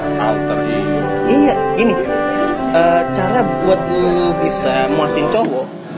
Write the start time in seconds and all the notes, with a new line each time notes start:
0.00 D3 D4 F#4 D5
1.00 G4 B4
1.06 G3
1.53 A3 C4 C5
1.77 F#4
2.04 B3 D4 G4 D5
2.54 C4 E5
3.06 C3
3.32 D3
3.58 E3
3.84 F3
4.09 D5
4.36 G3
4.88 B3
5.15 F4